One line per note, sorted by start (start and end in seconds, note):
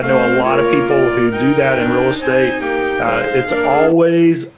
0.00 0.46 A3
0.00 0.43 C4
0.00 0.45 C5
0.00 0.43 F5
0.43 1.32 A#3
0.43 1.30 F4
0.43 2.19 A#4
0.43 0.87 C#5
0.88 1.31 D5
1.30 3.48 D#4
1.30 1.76 D#4
1.30 2.18 G5
1.77 2.20 D4
2.19 2.60 C4
2.19 2.60 C5
2.19 2.61 G#5
2.60 3.03 A#3
2.60 3.03 G4
2.60 3.04 G5
3.03 3.49 G#3
3.03 3.46 C5
3.03 3.91 F5
3.47 3.93 A#3
3.47 3.91 D4
3.47 3.69 A#4
3.69 3.91 G#4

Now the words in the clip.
I know a lot of people who do that in real estate uh, it's always,